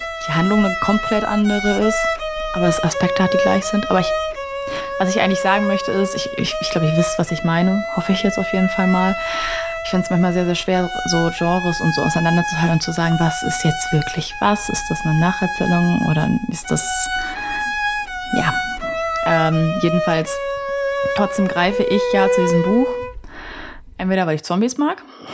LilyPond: \new Staff \with { instrumentName = "violin" } { \time 4/4 \tempo 4 = 83 e''2 fis''8 e''8 dis''4 | cis''4 dis''4 cis''2~ | cis''4 dis''4 e''2~ | e''2~ e''8. fis''4 gis''16~ |
gis''4.~ gis''16 fis''2 gis''16~ | gis''2. fis''4 | gis''4 fis''4 e''4 dis''4 | cis''2 b'2 | }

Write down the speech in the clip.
die Handlung eine komplett andere ist, aber das Aspekte hat, die gleich sind. Aber ich, was ich eigentlich sagen möchte, ist, ich, ich, ich glaube, ihr wisst, was ich meine. Hoffe ich jetzt auf jeden Fall mal. Ich finde es manchmal sehr, sehr schwer, so Genres und so auseinanderzuhalten und zu sagen, was ist jetzt wirklich was? Ist das eine Nacherzählung oder ist das, ja, ähm, jedenfalls, trotzdem greife ich ja zu diesem Buch. Entweder weil ich Zombies mag